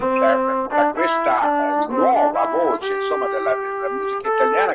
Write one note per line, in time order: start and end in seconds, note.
0.00 0.70 C4
0.71 0.94 D4
0.96 1.42 E4
1.42 1.89 D4
1.91 2.14 C4
2.14 2.34 D4
2.34 2.81 E4
2.81 4.23 G4
4.23 4.71 A4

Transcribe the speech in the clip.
da, da, questa eh, nuova voce insomma, della, della, musica italiana